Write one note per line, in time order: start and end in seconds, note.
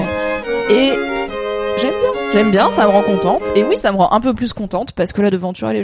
0.00 0.45 G#3
0.00 0.42 D#4
0.00 0.42 C5
0.00 0.43 G#5
0.42 0.64 A#3
0.42 0.64 C#4
0.42 0.84 A#4
0.42 0.85 F#5
0.64 0.85 C4
0.64 0.85 D#4
0.85 1.27 C#4
0.85 1.07 F4
0.85 1.07 G#4
0.85 1.28 F5
1.07 1.27 G4
1.07 1.28 A#4
1.27 2.12 G#3
1.27 2.54 G#4
1.27 2.13 C5
1.27 2.12 D#5
2.13 2.53 C#4
2.13 2.53 C#5
2.13 2.54 F5
2.53 2.95 G3
2.53 3.37 A#4
2.53 2.96 A#4
2.53 3.39 D#5
2.95 3.37 D#3
2.95 3.40 G4
3.37 3.81 G#3
3.37 3.82 D#4
3.37 3.79 G#4
3.37 3.82 C5